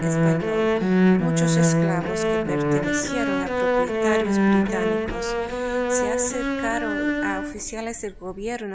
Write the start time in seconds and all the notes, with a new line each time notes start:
0.00 E3
0.40 A3
0.81 F#3
1.19 E3
2.06 A3
2.46 D3
2.83 D4
3.07 C#4
3.47 B3
3.87 A3
4.25 G3
4.67 A3
5.10 A#3
5.50 B3
6.30 C#4
6.70 D4